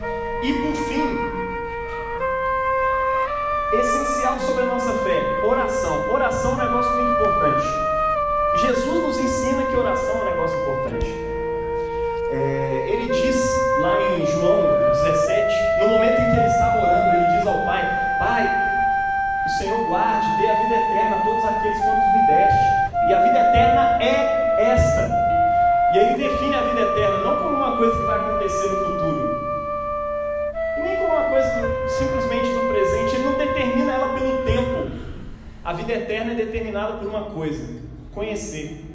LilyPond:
\new Staff \with { instrumentName = "flute" } { \time 4/4 \tempo 4 = 55 ais'2 c''4 d''4 | c''2 d''4 dis''8 d''8 | c''2 ais'2 | c''4 d''4 e''4 f''4 |
g''2 a''2 | g''4 f''4 e''4 f''4 | d''1 | e''4 c''2. | }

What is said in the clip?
E por fim, essencial sobre a nossa fé, oração. Oração é um negócio muito importante. Jesus nos ensina que oração é um negócio importante. É, ele diz lá em João 17, no momento em que ele estava orando, ele diz ao Pai: Pai, o Senhor guarde, dê a vida eterna a todos aqueles quantos me deste. E a vida eterna é esta, e aí ele define a vida eterna não como uma coisa que vai acontecer no futuro, e nem como uma coisa simplesmente no presente, ele não determina ela pelo tempo. A vida eterna é determinada por uma coisa: conhecer.